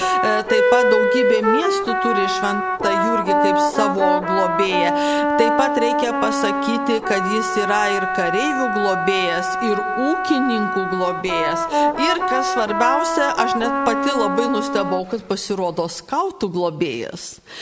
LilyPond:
\new Staff \with { instrumentName = "trombone" } { \time 4/4 \tempo 4 = 128 fis'4 b'2 a'8 g'8 | fis'2 e'4 d'4 | cis'8 d'8 e'4 d'2~ | d'4 cis'2 fis'4~ |
fis'1~ | fis'1 | e'4 d'8 e'8 fis'4 e'4~ | e'8 fis'8 cis'2. | }